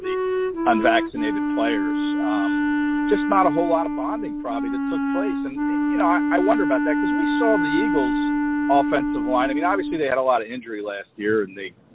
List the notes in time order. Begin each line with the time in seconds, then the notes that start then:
0.00 F#4
0.52 E4
1.14 D4
4.45 C#4
5.53 D4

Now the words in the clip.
the unvaccinated players? Um, just not a whole lot of bonding probably that took place. And, you know, I, I wonder about that because we saw the Eagles offensive line. I mean, obviously they had a lot of injury last year, and they